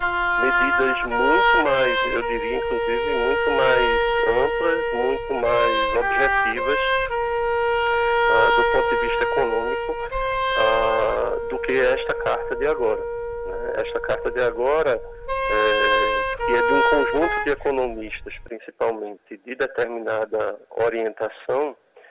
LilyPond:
\new Staff \with { instrumentName = "oboe" } { \time 4/4 \tempo 4 = 110 f'2 ais'4 c''4 | ais'1~ | ais'2 c''4 g'4 | c''4 ais'2.~ |
ais'2~ ais'8 c''4.~ | c''8 ais'2.~ ais'8~ | ais'1 | c''2 ais'4. gis'8 | }